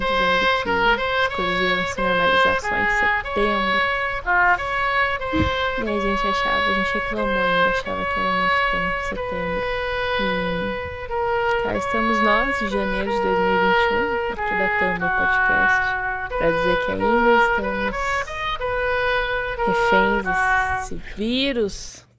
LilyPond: \new Staff \with { instrumentName = "oboe" } { \time 4/4 \tempo 4 = 92 c''4 ais'8 c''8 cis''4 c''4 | gis'4 cis''4. f'8 cis''4 | c''4 cis''2 c''4 | cis''2 b'2~ |
b'4 ais'4 cis''4. b'8 | ais'2 gis'4 fis'4~ | fis'4 b'4 ais'4 b'8 cis''8 | dis''8 b'4. ais'4 fis'4 | }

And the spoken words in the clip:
dizendo que as coisas iam se normalizar só em setembro. E a gente achava, a gente reclamou ainda, achava que era muito tempo, setembro. E cá estamos nós, de janeiro de 2021, aqui datando o podcast, para dizer que ainda estamos reféns desse vírus,